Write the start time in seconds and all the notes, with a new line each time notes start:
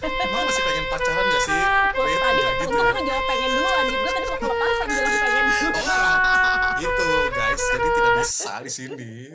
0.01 C5
0.99 B4
1.47 G4
1.93 C5
2.69 A#4
2.94 C5
4.40 A#4
4.86 G#4
5.84 F#4
6.82 B4
7.31 C#5
7.57 B4
7.78 A#4